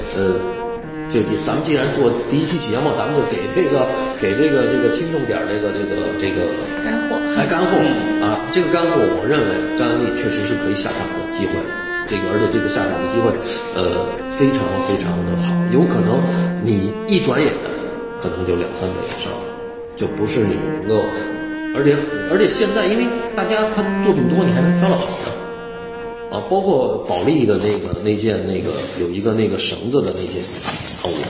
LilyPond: \new Staff \with { instrumentName = "cello" } { \time 4/4 \tempo 4 = 72 ais4 dis4 ais,4 ais4 | c'4 d'4 dis'2 | d'4 dis'4 e'4 dis'4 | d'4 e'4 f'8 e'8 d'8 c'8 |
ais4 c'4 f2 | a4 ais2. | dis4 dis'4. d'8 c'8 ais8 | a8 g8 f4 ais2 | }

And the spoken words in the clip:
呃。就咱们既然做第一期节目，咱们就给这个给这个这个听众点儿这个这个这个干货。哎，干货啊，这个干货，我认为张安利确实是可以下场的机会，这个而且这个下场的机会，呃，非常非常的好，有可能你一转眼，可能就两三倍以上，就不是你能够，而且而且现在因为大家他作品多，你还能挑到好的。啊，包括保利的那个那件那个有一个那个绳子的那件，啊，我